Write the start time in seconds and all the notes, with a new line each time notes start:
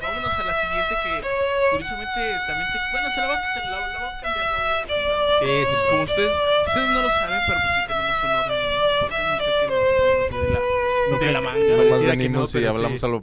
0.00 E5
1.22 C#5
1.80 F#5
4.23 E5
4.88 D5
5.45 C#5
6.07 D5
6.66 E5
7.26 F5
7.88 E5
8.48 D5
9.10 E5
9.39 D5
9.68 C5
10.31 B4
11.52 A4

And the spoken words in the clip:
vámonos a la siguiente que curiosamente también te... Bueno, se la va, a- se la, la voy a cambiar, la voy a adelantar. Porque Sí, pues, como ustedes ustedes no lo saben, pero pues sí tenemos un orden en este podcast. No creen que nos lo sacamos así de la... No De la manga. Nomás Pareciera que venimos no, y hablamos sí. a lo